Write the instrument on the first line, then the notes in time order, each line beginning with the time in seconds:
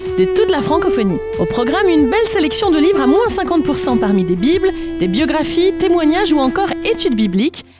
viola
0.00 F#4
0.55 G4
1.09 A4
2.70 G4
3.27 F#4
4.37 E4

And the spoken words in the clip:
de toute la francophonie. Au programme, une belle sélection de livres à moins 50% parmi des bibles, des biographies, témoignages ou encore études bibliques.